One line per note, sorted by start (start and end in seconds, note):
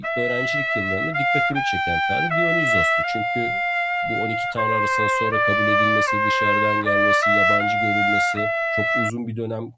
0.03 1.14 E5
1.14 1.52 F5
1.54 2.30 G5
2.30 3.03 E5
3.03 4.55 F5
4.56 5.31 C5
5.31 6.07 D5
6.07 6.83 C5
6.85 7.22 D5
7.22 7.59 E5
7.59 8.35 F5
8.35 9.10 E5